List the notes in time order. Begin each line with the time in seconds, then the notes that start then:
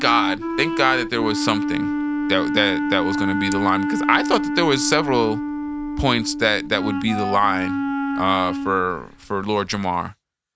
0.00 D4
0.37 E4
1.13 D4
6.70 C#4
7.04 B3
7.41 C#4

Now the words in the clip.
God, thank God that there was something that that that was going to be the line because I thought that there was several points that that would be the line uh for for Lord Jamar.